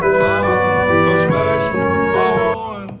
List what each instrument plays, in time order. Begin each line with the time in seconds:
0.00 tuba G3, trombone E4, horn B4, trumpet B4
0.42 tuba F#3, trombone F#4, trumpet D5
0.88 tuba E3, trombone G4
1.28 tuba C#3, trombone E4, trumpet C#5
1.71 tuba F#3, trombone C#4, horn A#4
2.14 trombone F#4
2.35 trombone E4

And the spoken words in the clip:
Phrasen, Versprechen, Parolen.